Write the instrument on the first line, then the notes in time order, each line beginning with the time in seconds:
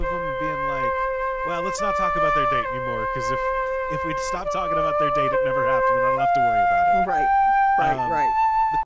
flute
0.02 C5
1.77 D5
2.62 C5
4.44 D5
5.31 C5
6.17 F5
7.06 G5
7.97 A5